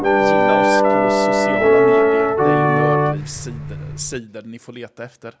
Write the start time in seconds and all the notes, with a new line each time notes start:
0.00 G3 D4 B4 G5
0.83 E5
1.57 A3 C#4 A4
2.37 D3 F#4 D5